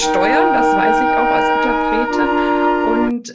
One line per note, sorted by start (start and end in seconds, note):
0.00 1.06 D#3
0.00 2.08 D#4
0.00 3.10 A#4
0.00 1.55 G5
1.06 2.08 D#4
1.55 2.04 G#5
2.04 3.11 D4
2.04 3.11 F4
2.04 3.07 A#5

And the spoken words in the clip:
steuern, das weiß ich auch als Interpretin. Und